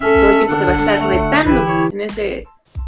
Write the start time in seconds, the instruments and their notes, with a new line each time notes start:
0.00 tuba A3, clarinet C#4, saxophone A4, trumpet E5
0.46 tuba D3, clarinet D4, trumpet F#5
0.97 clarinet A3
1.43 tuba E3, clarinet E4, saxophone G4, trumpet B4
1.66 trumpet C#5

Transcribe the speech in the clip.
todo el tiempo te va a estar retando en ese,